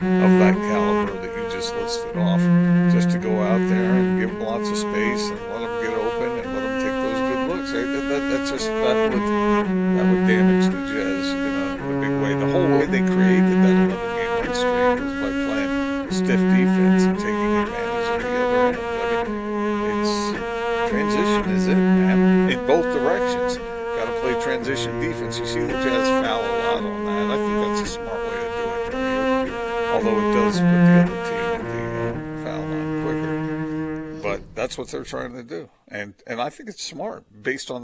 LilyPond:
\new Staff \with { instrumentName = "cello" } { \time 4/4 \tempo 4 = 56 fis8 gis8 ais4 f4 fis4 | gis4 ais4 c'4 cis'4 | a8 gis8 fis4 cis'4 cis4 | fis4 ais8 b8 cis'4 fis4 |
gis8 ais8 b8 ais8 gis4 ais8 gis8 | fis4 b4 ais4 ais,4 | c'8 ais8 gis4 ais4 c'8 ais8 | gis8 f8 ais8 ais,8 dis2 | }